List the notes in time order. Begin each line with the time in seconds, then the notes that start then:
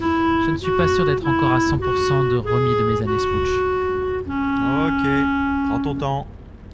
0.00 E4
0.61 F#4
1.21 E4
1.78 F#4
2.43 G#4
3.03 F#4
4.25 C#4